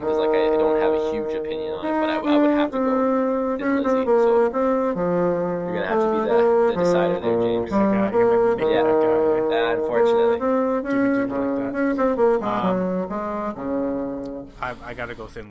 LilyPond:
\new Staff \with { instrumentName = "bassoon" } { \time 4/4 \tempo 4 = 133 dis1 | dis'4 d'4 c'2 | cis'8 c'8 ais4 c'4 f4~ | f4 a4 ais4 f4 |
ais,4 g4 ais4 dis4~ | dis2 ais4 c'4 | cis'4 cis4 cis'8 c'8 ais8 gis8 | fis4 gis4 cis2 | }